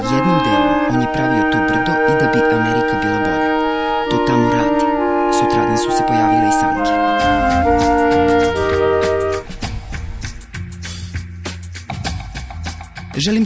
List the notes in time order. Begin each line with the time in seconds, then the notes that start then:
0.00 C4 D#4 C5 G#5
0.49 D4
0.91 D#4 A#4 G5
1.81 D#3
3.19 D#4
3.60 G#5
4.05 D4 F4 A#5
4.52 D#4
4.95 F4 G#5
5.83 D#4 G5
6.06 D#4
6.75 G#3 C5 F5
7.20 D4
7.40 C4
7.62 A#3 D4 A#4
8.53 D#3 G4 D#5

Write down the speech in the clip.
jednim delom on je pravio to brdo i da bi Amerika bila bolja. To tamo radi. Sutradan su se pojavile i sanke. Želim